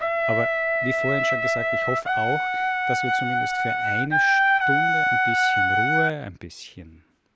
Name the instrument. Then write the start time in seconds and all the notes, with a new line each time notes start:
trumpet
0.00 E5
2.05 F#5
4.10 G5
4.59 F#5